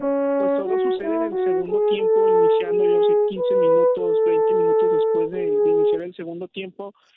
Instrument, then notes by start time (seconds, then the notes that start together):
horn
0.00 C#4
0.65 F#4
1.02 E4
1.31 F#4
1.68 G#4
1.98 A4
2.64 G#4
3.36 B4
3.97 A4
5.32 G#4